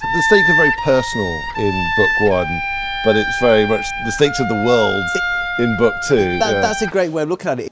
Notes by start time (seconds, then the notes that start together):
0.00 A5
0.76 A#5
1.54 A5
2.30 G5
4.23 F5
6.14 G5